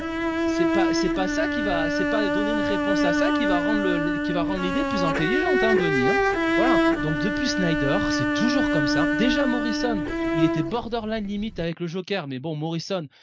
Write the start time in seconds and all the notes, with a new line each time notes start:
0.00 E4
1.15 D4
4.56 C#4
5.18 F#4
5.78 G4
6.34 E4
6.94 D4
10.08 E4